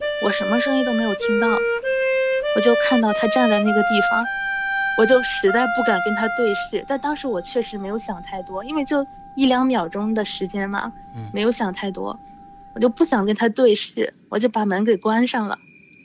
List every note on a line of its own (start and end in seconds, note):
0.00 1.20 D5
1.20 1.80 A#4
1.83 2.42 C5
2.42 3.03 D5
3.05 3.64 D#5
3.64 4.23 F5
4.23 5.44 G5
5.45 6.66 F5
6.66 13.32 G5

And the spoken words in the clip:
我什么声音都没有听到，我就看到他站在那个地方，我就实在不敢跟他对视。但当时我确实没有想太多，因为就一两秒钟的时间嘛，嗯，没有想太多，我就不想跟他对视，我就把门给关上了。